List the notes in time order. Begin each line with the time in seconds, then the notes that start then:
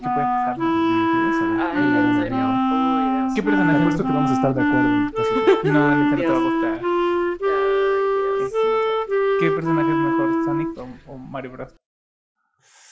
0.00 B3
0.56 E4
1.70 D4
2.27 C4
3.42 D4
3.99 C4
4.53 D4
5.12 A4
5.65 D4
6.20 E4
6.80 F4
7.39 G4
8.50 A4
9.07 G4
9.61 E4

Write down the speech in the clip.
qué puede pasar, ¿no? Los videojuegos, a ver, Ay, venga, ¿en venga, serio? Uy, Dios. ¿Qué Te personaje? apuesto que vamos a estar de acuerdo en casi todo. No, en este no te va a gustar. Ay, Dios. Este no te va a gustar. ¿Qué personaje es mejor, Sonic o, o Mario Bros?